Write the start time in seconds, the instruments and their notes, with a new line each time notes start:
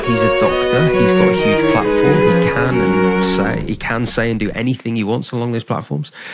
0.00 cello A#3, viola F#4, violin C#5
0.48 cello B3, violin D#5
0.71 violin B4
0.92 cello F#3, violin C#5
1.15 violin A#4
1.36 cello D#3, violin D#5
1.55 viola E4, violin C#5
1.79 cello G#3, viola D#4, violin G#4 B4
2.04 cello F#3
2.25 cello F3, viola C#4
2.46 cello C#3
2.69 cello F#3, violin F#4 A#4